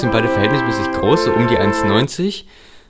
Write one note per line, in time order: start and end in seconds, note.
0.00 1.05 C3
0.00 1.04 E4
0.00 1.02 G4
0.00 2.04 C5
1.04 2.04 A3
1.04 1.56 F4
1.04 2.04 A4
1.57 2.04 E4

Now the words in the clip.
sind beide verhältnismäßig groß, so um die 1,90.